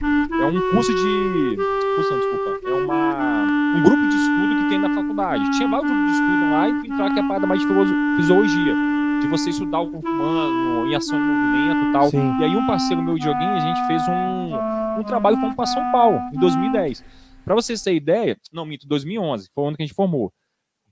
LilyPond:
\new Staff \with { instrumentName = "clarinet" } { \time 4/4 \tempo 4 = 114 d'8 e'8 fis'2 g'4~ | g'4 fis'8 e'8 d'2~ | d'2 cis'4 d'4~ | d'4 cis'4 d'2~ |
d'2. e'4~ | e'4 d'2 c'4~ | c'4 b2~ b8 a8~ | a8 gis8 c'8 b4. c'4 | }